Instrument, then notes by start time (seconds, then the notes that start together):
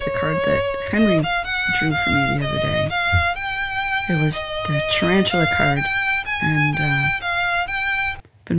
violin
0.00 C#5
0.95 D#5
1.23 F5
1.44 F#5
1.90 F5
2.41 D#5
2.89 F5
3.35 G5
4.32 D#5
5.29 F5
5.76 G5
6.25 G#5
6.72 G5
7.21 F5
7.67 G5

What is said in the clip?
the card that Henry drew for me the other day. It was the tarantula card, and uh, been